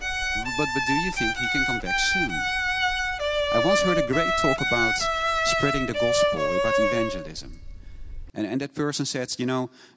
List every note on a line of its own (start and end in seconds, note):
0.00 0.44 F#5
0.44 1.13 A5
1.16 1.35 G5
1.35 1.80 F#5
1.85 2.29 G5
2.29 3.19 F#5
3.19 4.10 D5
4.12 4.58 E5
4.58 5.00 F#5
5.00 5.91 E5
5.94 6.36 D5
6.36 7.27 C#5